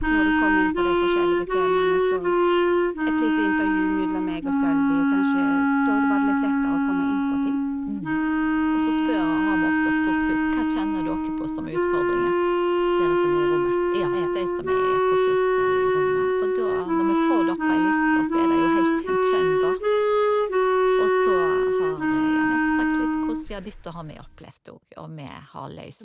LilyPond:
\new Staff \with { instrumentName = "clarinet" } { \time 4/4 \tempo 4 = 82 dis'4 f'4 fis'4 f'4 | dis'2 cis'2~ | cis'2. dis'4~ | dis'1 |
f'1 | fis'2. e'4 | dis'4 e'4 fis'4 gis'4 | fis'2 dis'2 | }